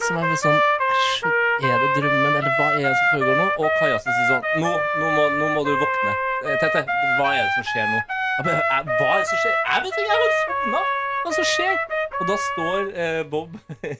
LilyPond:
\new Staff \with { instrumentName = "trumpet" } { \time 4/4 \tempo 4 = 149 ais'8 c''8 d''4 c''4 ais'4 | c''4 d''4 e''4 f''4 | d''4 dis''4 f''4 dis''8 d''8~ | d''2 c''2 |
dis''4 f''4 g''4 gis''4 | fis''4 e''4 dis''4 e''4 | fis''8 e''8 dis''4 cis''2 | dis''4 e''8 dis''8 cis''2 | }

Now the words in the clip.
som er sånn Æsj, er det drømmen, eller hva er det som foregår nå? Og Kajassen sier sånn Nå, nå, må, nå må du våkne. Eh, Tete, hva er det som skjer nå? «Eh, hva er det som skjer? Jeg vet ikke, jeg har sovna! Hva er det som skjer? Og da står eh, Bob